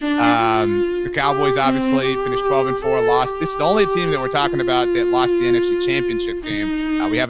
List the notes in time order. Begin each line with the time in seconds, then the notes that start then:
0.01 D4
0.38 F4
1.21 G4
1.62 C4
2.01 G4
2.82 A4
3.23 G4
4.41 F4
6.43 D#4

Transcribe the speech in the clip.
Um, the Cowboys obviously finished 12 and 4, lost. This is the only team that we're talking about that lost the NFC Championship game. Uh, we have